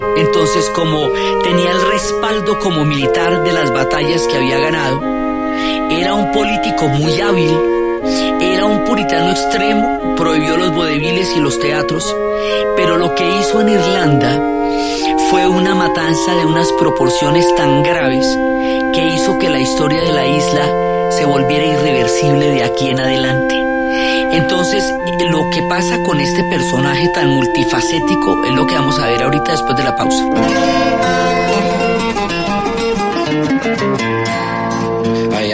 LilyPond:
<<
  \new Staff \with { instrumentName = "flute" } { \time 4/4 \tempo 4 = 60 dis''2. f''4 | cis''4 dis''4 f''4 cis''4 | dis''4 f''4 dis''4 cis''4 | dis''4 f''2 g''8 gis''8 |
ais''4 a''4 g''2 | f''2. g''4~ | g''4 a''2.~ | a''4 g''4. f''4. | }
  \new Staff \with { instrumentName = "flute" } { \time 4/4 c''4 ais'8 c''8 cis''4 c''4 | ais'4 gis'2 ais'4 | gis'2. ais'8 cis''8~ | cis''8 c''8 cis''8 b'8 ais'4. c''8 |
cis''8 c''2.~ c''8~ | c''1~ | c''1 | d''2 c''2 | }
  \new Staff \with { instrumentName = "viola" } { \time 4/4 gis'4 ais'4 gis'4 f'4~ | f'4 dis'4 cis'8 dis'8 f'4 | dis'4 cis'4 dis'4 f'4 | gis'2. fis'4 |
g'4 f'4 e'2 | a'2. e'4~ | e'4 f'2.~ | f'2 e'4 a'4 | }
  \new Staff \with { instrumentName = "tuba" } { \time 4/4 gis4 g4 gis4 a4 | ais4 c'4 cis'4 ais4 | c'4 cis'4 c'4 ais4 | gis4 cis'4 d'4 dis'4 |
e'4 f'4 c'2 | f2 f'4 c'4~ | c'4 f2 f'8 e'8 | d'8 c'8 ais4 c'4 f4 | }
>>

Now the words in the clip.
Entonces, como tenía el respaldo como militar de las batallas que había ganado, era un político muy hábil, era un puritano extremo, prohibió los vodeviles y los teatros, pero lo que hizo en Irlanda fue una matanza de unas proporciones tan graves que hizo que la historia de la isla se volviera irreversible de aquí en adelante. Entonces, lo que pasa con este personaje tan multifacético es lo que vamos a ver ahorita después de la pausa.